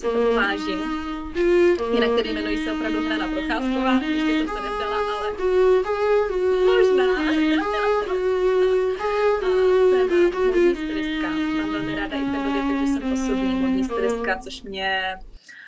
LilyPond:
\new Staff \with { instrumentName = "viola" } { \time 4/4 \tempo 4 = 134 ais4 dis'2 f'4 | ais4 dis'2. | c'4 dis'4 gis'2 | fis'4 gis'4 fis'2 |
dis'4 gis'4 fis'2 | gis'4 fis'4. f'8 fis'8 f'8 | dis'2. cis'4~ | cis'4 c'2 ais4 | }